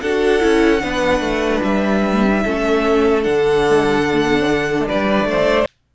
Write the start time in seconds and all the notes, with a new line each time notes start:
0.00 D4 F#4 A4 F#5
0.40 C#4 E4
0.80 B3 D4 B4
1.20 A3
1.63 G3 E5
2.43 A3 C#4 A4
3.22 D3 D4 F#5
4.87 G3 B4 D5
5.24 A3 C5